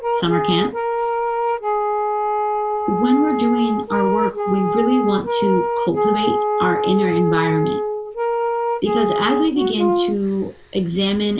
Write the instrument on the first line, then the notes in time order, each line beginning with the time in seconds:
saxophone
0.00 A#4
0.25 G#4
0.72 A#4
1.59 G#4
3.87 A#4
4.32 G#4
5.23 A#4
5.91 G#4
8.14 A#4
8.81 G#4
9.52 F#4
9.74 F4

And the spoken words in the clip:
summer camp. When we're doing our work, we really want to cultivate our inner environment. Because as we begin to examine